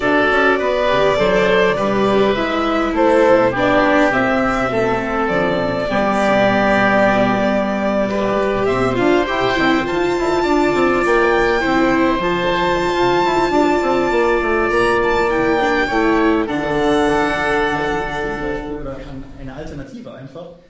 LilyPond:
<<
  \new Staff \with { instrumentName = "violin" } { \time 4/4 \tempo 4 = 102 d''1 | e''4 c''4 d''4 e''4~ | e''4 d''2.~ | d''2~ d''8. e''8 f''8 g''16~ |
g''8. a''2 g''4~ g''16~ | g''8. a''2.~ a''16~ | a''4 ais''8 a''8 g''2 | fis''1 | }
  \new Staff \with { instrumentName = "oboe" } { \time 4/4 a'4 b'4 c''4 b'4~ | b'4 a'4 g'2 | a'2 g'2~ | g'4.~ g'16 b'4 c''4~ c''16~ |
c''4.~ c''16 d''2 c''16~ | c''2. d''4~ | d''2. cis''4 | a'1 | }
  \new Staff \with { instrumentName = "viola" } { \time 4/4 fis'4. g'8 a'4 g'4 | e'2 d'4 c'4~ | c'2 b2~ | b4.~ b16 g'4. f'8 g'16~ |
g'16 e'8 f'2. e'16~ | e'8. f'2.~ f'16~ | f'2 e'8 d'8 e'4 | d'1 | }
  \new Staff \with { instrumentName = "bassoon" } { \time 4/4 d'8 cis'8 b4 fis4 g4 | gis4 a4 b4 c'4 | a4 f4 g2~ | g2~ g8. c'8 d'8 e'16~ |
e'16 c'8 f'8 e'8 d'8 c'8 ais4 c'16~ | c'8. f4~ f16 f'8 e'8 d'8 c'8 | ais8 a8 ais2 a4 | d1 | }
>>